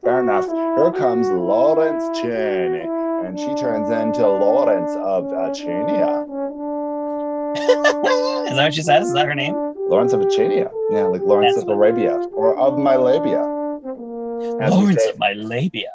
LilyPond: \new Staff \with { instrumentName = "horn" } { \time 4/4 \tempo 4 = 129 fis'4 e'4 fis'4 e'4~ | e'4 fis'4 e'4 d'4~ | d'2. cis'4 | d'4. cis'8 d'2~ |
d'2. f'4 | d'4 g'2 a'4 | g'4 f'4. g'8 d'4~ | d'4.~ d'16 c'16 ais2 | }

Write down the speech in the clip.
fair enough. Here comes Lawrence Chaney, and she turns into Lawrence of uh, Chania. Is that what she says? Is that her name? Lawrence of Achania. Yeah, like Lawrence That's of Arabia or of my labia. As Lawrence say, of my labia.